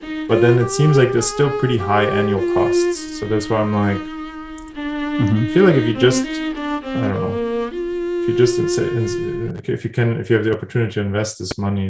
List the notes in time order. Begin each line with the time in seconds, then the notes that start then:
0.02 D#4
0.29 F4
0.59 G4
1.17 G#4
1.78 G4
2.37 F4
2.95 D#4
4.75 D4
5.35 D#4
5.94 C4
6.23 D#4
6.55 D4
6.82 C4
7.14 A#3
7.71 F4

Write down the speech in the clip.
But then it seems like there's still pretty high annual costs. So that's why I'm like, Mhm. I feel like if you just, I don't know, if you just if you can, if you have the opportunity to invest this money